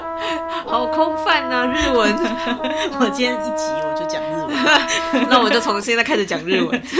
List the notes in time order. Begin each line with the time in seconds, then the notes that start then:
0.00 E4
0.68 D#4
1.30 E4
2.58 D#4
2.89 C#4
3.22 D#4
4.52 E4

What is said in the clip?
好空泛呐、啊，日文。我今天一集我就讲日文，那我就从现在开始讲日文。